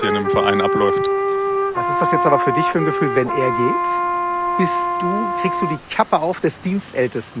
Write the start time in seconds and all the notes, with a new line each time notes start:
0.00 G#4
0.24 G4
1.74 F4
2.75 G4
3.28 F4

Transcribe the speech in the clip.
hier in einem Verein abläuft. Was ist das jetzt aber für dich für ein Gefühl, wenn er geht? Bist du, kriegst du die Kappe auf des Dienstältesten,